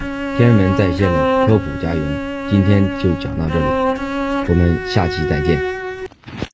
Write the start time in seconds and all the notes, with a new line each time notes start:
0.00 C#4
1.01 C4
1.49 C#4
3.48 C4
3.96 C#4
4.46 F#4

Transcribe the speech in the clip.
天文在线的科普家园，今天就讲到这里。我们下期再见。